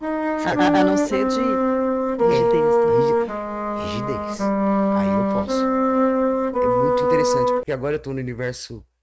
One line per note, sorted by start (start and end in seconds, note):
0.00 0.54 D#4
0.54 1.08 D4
1.10 2.17 C4
2.17 3.26 A#3
3.27 4.36 G#3
4.38 5.46 G3
5.46 6.52 C4
6.52 7.61 B3